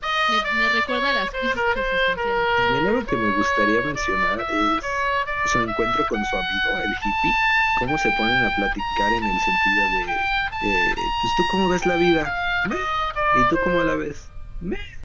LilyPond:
\new Staff \with { instrumentName = "oboe" } { \time 4/4 \tempo 4 = 137 dis''4 d''4 cis''4 c''8 ais'8 | c''4 ais'2 cis''4~ | cis''4 d''4 e''4 cis''4 | d''4 e''4 fis''2 |
a''2 g''2 | ais''4 a''2 g''4 | a''4 ais''2 g''4 | f''4 dis''4 d''4 c''4 | }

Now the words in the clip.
me, recuerda a las crisis existenciales. También algo que me gustaría mencionar es su encuentro con su amigo, el hippie, cómo se ponen a platicar en el sentido de, eh, pues tú cómo ves la vida, ¿Me? ¿y tú cómo la ves? ¿Me?